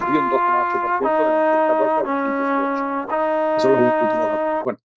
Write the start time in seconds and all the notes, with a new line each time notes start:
0.00 F4
1.03 D#4
2.04 C#4
3.10 D#4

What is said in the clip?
subido un 2,8% de 2014 a 2018, que son los últimos datos. Bueno,